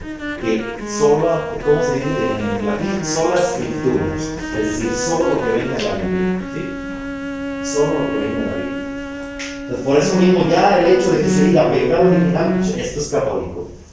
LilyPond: \new Staff \with { instrumentName = "cello" } { \time 4/4 \tempo 4 = 150 dis'8 d'8 c'8 ais8 gis4 ais4 | b4 c'4 ais8 gis8 g8 dis8 | ais4 dis2 dis'4 | b4 cis'8 b8 ais8 gis8 fis4 |
cis'1~ | cis'1~ | cis'4 fis4 ais4 b4 | fis4 b,4 f4 fis4 | }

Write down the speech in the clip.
que solo, ¿cómo se dice en latín? Sola escritura es decir, solo lo que venga en la Biblia. ¿sí? Solo lo que venga en la Biblia. Entonces, por eso mismo ya el hecho de que se diga pecado original, esto es católico.